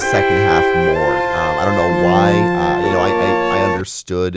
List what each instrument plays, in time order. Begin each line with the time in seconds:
0.00 double bass E4, horn G4, violin C5, trumpet G5
0.93 double bass F4, horn F4, trumpet A5
1.88 double bass F3
2.83 double bass A#3, violin C#5